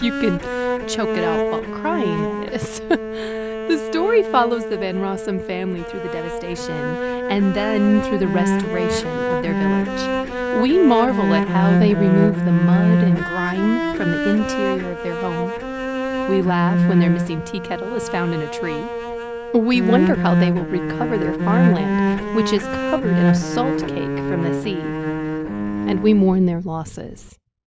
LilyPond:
\new Staff \with { instrumentName = "cello" } { \time 4/4 \tempo 4 = 73 cis'8 b8 a4 gis4 a4~ | a2. ais4 | b4 c'4 g8 a8 b8 g8 | c'8 b8 a8 g8 f8 e8 f4 |
f'8 e'8 d'8 c'8 ais4 c'4 | f4 ais2. | fis8 f8 dis4 f8 g8 gis8 c'8 | f8 dis8 cis4 dis4 gis,4 | }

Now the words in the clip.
you can choke it out while crying, that is. The story follows the Van Rossum family through the devastation and then through the restoration of their village. We marvel at how they remove the mud and grime from the interior of their home. We laugh when their missing tea kettle is found in a tree. We wonder how they will recover their farmland, which is covered in a salt cake from the sea. And we mourn their losses,